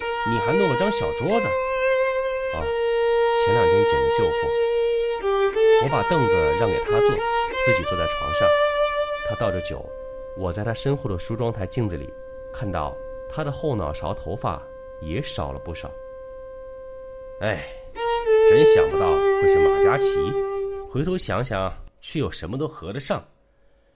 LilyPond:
\new Staff \with { instrumentName = "violin" } { \time 4/4 \tempo 4 = 92 ais'2 c''2 | ais'1 | g'8 a'8 ais'4. gis'8 ais'8 c''8 | d''2. c''4~ |
c''1~ | c''1~ | c''2.~ c''8 ais'8 | a'4 g'2. | }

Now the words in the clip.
你还弄了张小桌子。”哦，前两天捡的旧货。我把凳子让给他坐，自己坐在床上。他倒着酒，我在他身后的梳妆台镜子里看到他的后脑勺头发也少了不少。哎，真想不到会是马嘉祺。回头想想，却又什么都合得上。